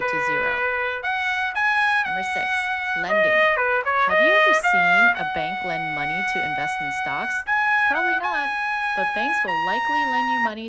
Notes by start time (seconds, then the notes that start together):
0.00 B4
1.02 F#5
1.55 G#5
2.04 F#5
3.08 D#5
3.56 B4
3.84 C#5
4.09 D#5
4.63 F5
5.14 F#5
7.45 G#5
7.94 F#5
8.22 G#5
9.47 A#5